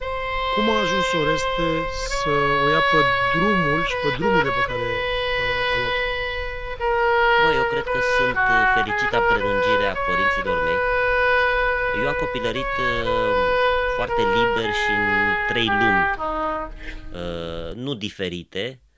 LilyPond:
\new Staff \with { instrumentName = "oboe" } { \time 4/4 \tempo 4 = 115 c''1 | cis''2.~ cis''8 b'8 | ais'8 cis''8 b'2.~ | b'4 ais'2 b'4 |
fis'4 gis'8 ais'8 b'4 cis''4 | b'1 | cis''4 b'2 ais'4 | gis'2 g'4 dis'4 | }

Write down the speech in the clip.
cum a ajuns Oreste să o ia pe drumul și pe drumurile pe care uh, a luat-o? Mă, eu cred că sunt uh, fericită prelungirea părinților mei. Eu am copilărit uh, foarte liber și în trei lumi, uh, nu diferite,